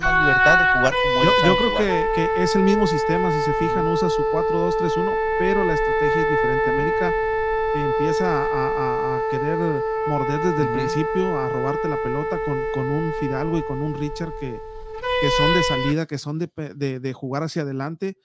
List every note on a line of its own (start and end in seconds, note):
0.01 0.90 F#4
0.90 1.82 B4
1.87 15.02 A4
15.02 15.92 B4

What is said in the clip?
más libertad de jugar como Yo, ellos yo creo que, que es el mismo sistema, si se fijan, usa su 4-2-3-1, pero la estrategia es diferente. América te empieza a, a- a querer morder desde el principio, a robarte la pelota con, con un Fidalgo y con un Richard que, que son de salida, que son de, pe- de- de jugar hacia adelante.